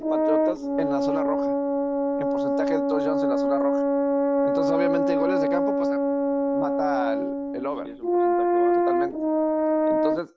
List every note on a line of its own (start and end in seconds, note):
0.00 0.54 D#4
0.54 8.02 C#4
8.02 9.09 F4
9.12 10.19 D#4